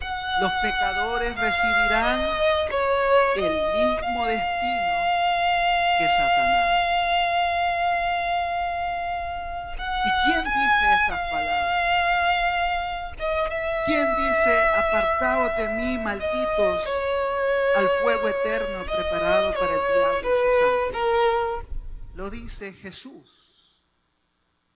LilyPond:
\new Staff \with { instrumentName = "violin" } { \time 4/4 \tempo 4 = 89 fis''2 f''4 dis''4 | cis''4 dis''4 f''2~ | f''1~ | f''2~ f''8 fis''4 gis''8~ |
gis''8 f''2. dis''8 | e''1 | dis''4 cis''2. | dis''4 cis''4 b'4 ais'4 | }